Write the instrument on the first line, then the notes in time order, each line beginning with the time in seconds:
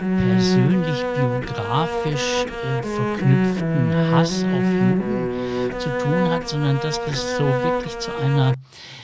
cello
0.00 F#3
0.70 B3
1.44 A#3
2.12 B3
2.48 A#3
2.82 G#3
3.20 F#3
3.59 E3
4.29 F#3
4.99 B2
5.71 B3
6.41 A#3
7.14 B3
7.83 A#3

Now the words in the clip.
persönlich biografisch äh, verknüpften Hass auf Juden zu tun hat, sondern dass das so wirklich zu einer